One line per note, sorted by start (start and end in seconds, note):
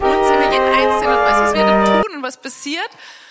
0.00 0.25 D#4
0.00 0.76 G4
0.00 0.50 A#4
0.00 1.04 D#5
0.25 0.51 D4
0.50 1.02 C4
0.50 1.01 C5
0.77 1.54 G#4
1.03 1.27 A#3
1.03 1.54 D5
1.03 1.52 F5
1.27 1.53 G#3
1.52 2.03 G3
1.52 2.03 A#4
1.52 1.77 D#5
1.52 2.03 D#5
1.80 2.03 D5